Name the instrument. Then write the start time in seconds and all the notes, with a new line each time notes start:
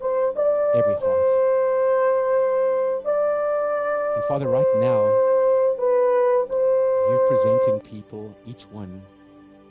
horn
0.00 C5
0.35 D5
1.01 C5
3.04 D5
4.42 C5
5.78 B4
6.49 C5